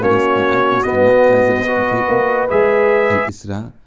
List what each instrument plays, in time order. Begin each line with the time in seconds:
0.00 tuba A#3, trombone C#4, horn F#4, trumpet C#5
0.83 trombone B3, tuba B3, trumpet D#5
1.66 trombone F#4, horn B4
2.08 tuba A#3
2.49 tuba G#3, trombone G#4, trumpet E5